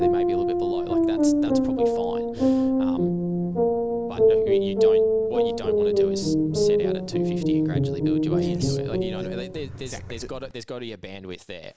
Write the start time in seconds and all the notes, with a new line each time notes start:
0.00 F4
0.89 E4
1.16 D4
1.48 C4
1.77 A#3
2.39 C4
2.97 F3
3.55 A#3
4.17 A3
4.46 G3
4.76 A3
5.33 A#3
5.65 G#3
5.93 G3
6.22 D#3
6.54 G#3
6.81 F#3
7.12 F3
7.40 D#3
7.73 C#3
7.99 D#3
8.30 F3
8.61 C#3
8.91 F#3